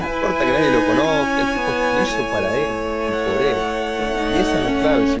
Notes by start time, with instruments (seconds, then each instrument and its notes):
0.00 viola E4, cello E4, violin B4 G#5
0.55 cello D#4
1.05 cello C#4, violin C#5
1.55 cello B3
2.09 cello A3
3.11 violin F#5
4.15 viola D#4
4.65 viola C#4